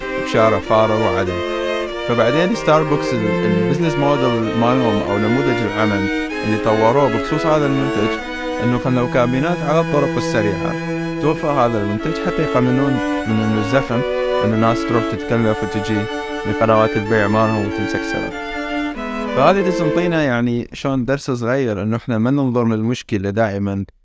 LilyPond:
<<
  \new Staff \with { instrumentName = "violin" } { \time 4/4 \tempo 4 = 95 c''4 d''4 dis''4 d''4 | c''2 d''4 dis''4 | f''4 fis''4 gis''8 fis''8 e''4 | fis''2 gis''2~ |
gis''2. e''4 | fis''2 d''4 e''4 | fis''2~ fis''8 g''8 a''4 | g''4 f''4 e''8 d''8 c''4 | }
  \new Staff \with { instrumentName = "violin" } { \time 4/4 g'8 a'8 ais'4 c''4 ais'4~ | ais'4 a'4 ais'4 a'4 | ais'2 gis'2 | cis''4 b'2.~ |
b'2. a'4~ | a'8 b'8 cis''4 b'4 a'4~ | a'1~ | a'2 b'4 a'4 | }
  \new Staff \with { instrumentName = "viola" } { \time 4/4 dis'4 f'2. | g'4 f'2 dis'4 | f'4 dis'2 cis'8 e'8~ | e'4 dis'4 e'2~ |
e'1 | d'4 cis'4 fis'4 e'4 | d'2. e'4~ | e'4 d'4 b4 e'4 | }
  \new Staff \with { instrumentName = "cello" } { \time 4/4 c'4 ais4 a4 ais4 | dis4 f4 ais4 c'4 | d'4 dis'4 c'4 cis'8 b8 | a4 b4 e2~ |
e2 e'4 cis'4 | d'4 ais4 b4 cis'4 | d'2. cis'4~ | cis'4 d'4 gis4 a4 | }
>>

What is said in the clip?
بشارع فارغ وعدل. فبعدين ستاربكس ال- ال business model مالهم أو نموذج العمل اللي طوروه بخصوص هذا المنتج إنه خلوا كابينات على الطرق السريعة. توفر هذا المنتج حتى يقللون من إنه الزخم إنه الناس تروح تتكلف وتجي لقنوات البيع مالهم وتمسك سرعه فهذه تنطينا يعني شلون درس صغير إنه إحنا ما ننظر للمشكلة دائما